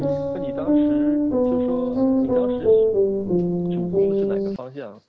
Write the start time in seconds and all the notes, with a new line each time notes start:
0.00 C#4
0.65 D4
1.31 B3
1.95 C4
2.28 B3
2.64 A3
2.93 G3
3.28 F3
3.91 G3